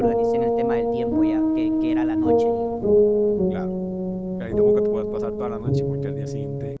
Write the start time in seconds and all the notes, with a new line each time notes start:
0.00 A#3
1.11 D#4
2.24 A#3
2.82 G#3
3.37 F#3
4.51 G#3
5.66 C#3